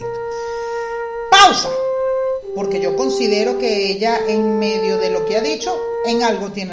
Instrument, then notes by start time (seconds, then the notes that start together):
horn
0.00 A#4
1.62 C5
2.43 G4
4.01 A4
5.59 A#4